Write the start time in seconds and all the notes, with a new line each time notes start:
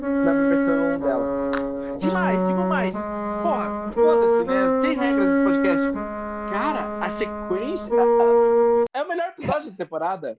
0.00 C#4
0.99 C#3
2.01 F#3
2.92 G#3
3.95 A#3
4.45 C4
4.94 C#4
5.94 G#3
7.89 A#3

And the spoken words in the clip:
na versão dela. E mais, digo mais. Porra, foda-se, né? Sem regras nesse podcast. Cara, a sequência. É o melhor episódio da temporada.